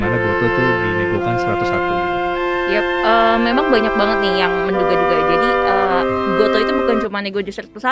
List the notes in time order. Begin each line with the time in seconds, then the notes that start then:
0.00 F3 F4 A4 C5
1.19 C5 F5
2.35 F4 A5
3.50 E4 G4 G5
4.70 B3 D5 F5
5.87 C4 C5 D#5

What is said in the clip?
mana Goto tuh dinegokan 101 gitu. Yap, eh, memang banyak banget nih yang menduga-duga. Jadi eh, Goto itu bukan cuma nego di 101,